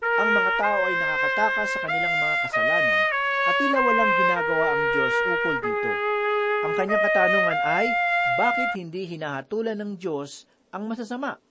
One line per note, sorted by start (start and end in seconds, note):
0.02 0.62 A#4
0.62 1.87 C5
1.88 2.50 F5
2.52 3.11 D#5
3.11 3.74 C#5
3.75 4.36 C5
4.36 5.61 A#4
5.62 6.88 G#4
6.88 7.50 D#5
7.50 8.75 F5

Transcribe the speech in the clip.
Ang mga tao ay nakakatakas sa kanilang mga kasalanan at tila walang ginagawa ang Diyos ukol dito ang kanyang katanungan ay, bakit hindi hinahatulan ng Diyos ang masasama?